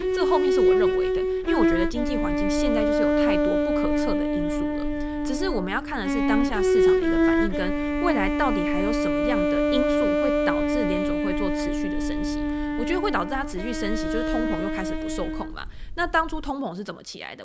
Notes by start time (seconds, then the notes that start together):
0.00 F#4
1.45 E4
1.93 D4
6.02 C#4
6.54 F#4
7.01 E4
7.51 D4
13.57 D#4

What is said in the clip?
这个后面是我认为的，因为我觉得经济环境现在就是有太多不可测的因素了。只是我们要看的是当下市场的一个反应，跟未来到底还有什么样的因素会导致联准会做持续的升息。我觉得会导致它持续升息，就是通膨又开始不受控嘛。那当初通膨是怎么起来的？